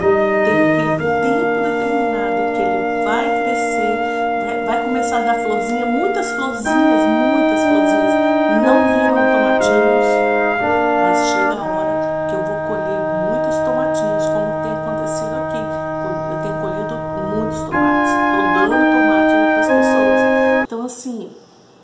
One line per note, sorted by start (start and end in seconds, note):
0.00 0.49 G3
0.00 0.99 D#4
0.00 8.62 A#4
0.00 0.98 D#5
0.49 0.98 D#3
0.99 6.65 A#3
0.99 6.64 D4
0.99 6.64 F5
6.64 10.58 D#4
6.64 7.62 D#4
6.64 8.61 G5
7.62 8.60 D4
8.60 9.58 C4
8.60 10.59 C5
8.60 9.11 G#5
9.15 9.59 G5
9.59 10.59 G#3
9.59 11.56 F5
10.58 11.59 A#3
10.58 11.57 D4
10.58 19.66 A#4
11.56 17.73 D#3
11.56 17.71 D#4
11.56 17.70 G5
17.71 18.70 D4
17.71 18.68 F4
17.71 18.69 G#5
18.68 20.65 D#4
18.68 19.67 D#4
18.68 19.68 G5
19.66 20.65 C4
19.66 20.64 C5
19.66 20.65 G#5